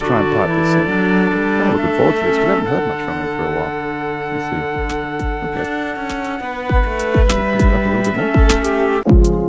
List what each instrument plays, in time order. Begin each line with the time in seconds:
0.00 cello D3, clarinet F#4, violin A4, trumpet D5
0.43 cello E3, clarinet E4
0.86 cello F#3, clarinet D4
1.34 cello G3
1.77 cello A3, trumpet E5
2.21 clarinet C#4
2.65 cello D3, clarinet D4, trumpet F#5
5.55 cello D4
5.96 cello C#4
6.40 cello B3, violin B4
6.85 cello A3
7.26 cello G3, trumpet E5
8.14 cello A3, clarinet C#4, violin A4
8.62 violin G4